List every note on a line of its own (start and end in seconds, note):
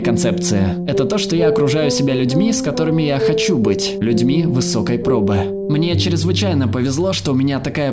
0.00 0.91 F3
0.91 1.36 G3
1.36 1.80 A3
1.80 2.25 B3
2.29 2.73 C4
2.73 3.17 B3
3.17 3.61 A3
3.61 4.07 G3
4.09 5.00 F3
5.02 5.90 G3
5.90 6.81 G2